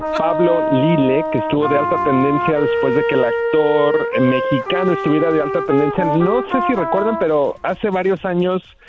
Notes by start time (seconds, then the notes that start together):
0.00 D#4
1.62 F4
2.54 A#4
4.11 C5
4.66 G4
5.68 G#4
5.96 D4
6.19 G4
6.50 F4
6.74 E4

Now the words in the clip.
Pablo Lile, que estuvo de alta tendencia después de que el actor mexicano estuviera de alta tendencia. No sé si recuerdan, pero hace varios años,